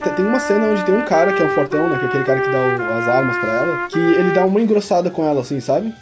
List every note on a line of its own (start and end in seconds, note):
0.01 1.11 D4
1.11 1.67 G4
1.71 2.27 F#4
2.27 2.78 G4
2.78 3.90 F4
3.92 4.48 G4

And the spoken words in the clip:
Tem uma cena onde tem um cara que é um fortão, né? Que é aquele cara que dá o- as armas pra ela. Que ele dá uma engrossada com ela, assim, sabe?